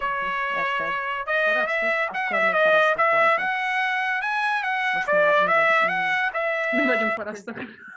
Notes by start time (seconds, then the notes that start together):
0.00 C#5
1.26 D#5
1.66 E5
2.13 F#5
2.32 E5
2.53 D#5
2.97 E5
3.37 F#5
4.21 G#5
4.63 F#5
5.06 D5
5.47 E5
5.88 F#5
6.33 E5